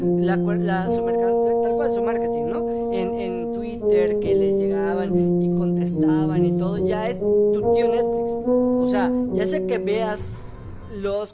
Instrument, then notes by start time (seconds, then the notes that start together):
tuba
0.00 F3
0.85 A#3
3.80 G#3
4.25 G3
5.09 F3
5.92 D#3
6.33 F3
6.77 F#3
7.19 G#3
7.62 A#3
8.44 B3
9.30 F#3